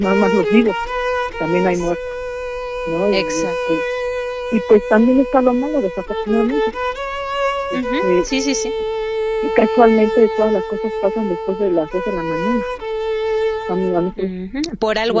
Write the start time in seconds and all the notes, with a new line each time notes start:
0.02 A#4
0.43 G#4
0.67 A#4
0.87 B4
1.32 A#4
1.78 B4
6.07 A4
6.26 G#4
6.51 A4
6.73 B4
6.95 C#5
7.82 B4
8.29 A4
11.90 B4
12.79 A4